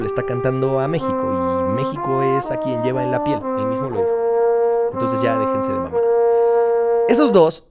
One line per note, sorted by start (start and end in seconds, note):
0.00 0.98 G4
0.98 1.95 C4
1.95 2.44 F4
2.44 2.92 D#4
2.92 3.40 D4
3.40 3.89 C4
3.93 4.91 A#3
4.91 5.89 C4
5.89 7.37 A#3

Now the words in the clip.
le está cantando a México. Y México es a quien lleva en la piel, él mismo lo dijo. Entonces ya déjense de mamadas. Esos dos